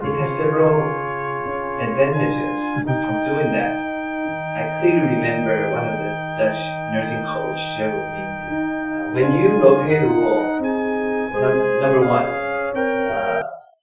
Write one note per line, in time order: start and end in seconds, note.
0.00 1.44 C#3
0.00 2.82 F4
0.00 2.13 G#4
0.00 2.12 C#5
1.45 2.14 C#4
2.12 2.85 D4
2.12 10.60 A#4
2.12 2.83 G#5
2.85 9.20 D#4
2.85 4.26 D#4
2.85 9.21 G5
4.26 8.47 D#3
8.47 9.18 D#4
9.19 9.90 D4
9.19 9.90 F4
9.19 9.90 G#5
9.90 11.31 D#4
9.90 10.58 D#4
9.90 10.60 F#5
10.58 11.29 C4
10.58 11.30 G#4
10.58 12.01 G#5
11.30 12.02 G#3
11.30 12.75 G#4
11.30 12.01 C5
12.01 12.72 C#4
12.01 13.42 C#5
12.01 12.72 F5
12.73 13.08 C4
12.73 13.42 A#4
12.73 13.42 G5
13.09 13.42 A#3